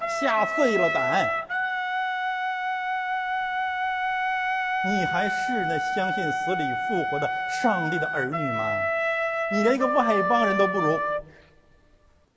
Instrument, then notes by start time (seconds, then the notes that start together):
trumpet
0.00 E5
1.49 F#5
8.32 E5
9.79 D5